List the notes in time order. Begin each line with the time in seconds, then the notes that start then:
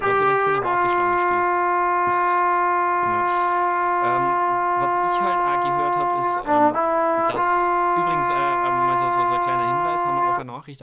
0.01 G4
0.62 F4
6.45 D4
6.73 E4
7.36 F4